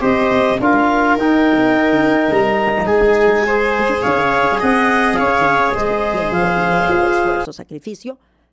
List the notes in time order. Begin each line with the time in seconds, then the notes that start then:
0.00 C4 G4 C5 D#5
0.59 D4 F4 A#4 F5
1.16 D#4 G5
2.31 G3 A#5
2.85 G#3 G#4 G#5
3.46 G#4 C5
4.01 C#4 C#5 F5
4.59 C4 D#5 F#5
5.14 C#4 C#5 F5
5.74 G#3 C5 D#5
6.30 F3 F5
6.88 F4